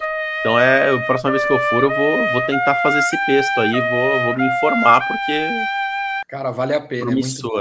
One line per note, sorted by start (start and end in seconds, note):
0.00 1.23 D#5
1.25 1.87 D5
1.87 2.50 D#5
2.51 3.11 F5
3.11 3.73 G5
3.73 4.35 D#5
4.38 4.99 F5
4.99 6.23 G5